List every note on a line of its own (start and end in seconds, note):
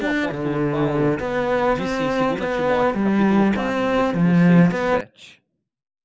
0.00 0.29 D4
0.31 1.19 D3
1.19 1.78 B3
1.78 2.36 C4
2.39 2.94 B3
2.94 3.53 G3
3.56 4.14 C4
4.14 4.71 F3
4.71 5.01 B3